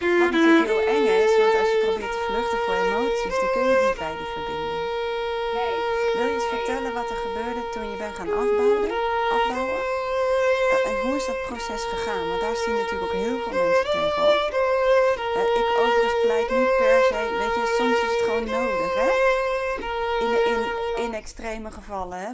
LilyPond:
\new Staff \with { instrumentName = "violin" } { \time 4/4 \tempo 4 = 91 f'8 e'8 a'2 ais'4~ | ais'4 c''4 ais'2~ | ais'1~ | ais'8 gis'4 ais'4 c''4.~ |
c''4. ais'2~ ais'8~ | ais'8 c''8 d''4 c''4 ais'4~ | ais'4 c''4 ais'2 | c''2 ais'2 | }